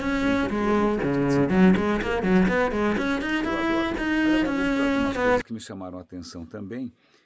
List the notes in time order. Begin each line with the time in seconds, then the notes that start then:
0.00 C#4
0.49 G#3
1.03 C#3
1.49 F#3
1.76 G#3
2.01 A#3
2.22 F#3
2.48 B3
2.71 G#3
2.97 C#4
3.21 D#4
3.44 E4
3.97 D#4
4.46 C#4
5.15 B3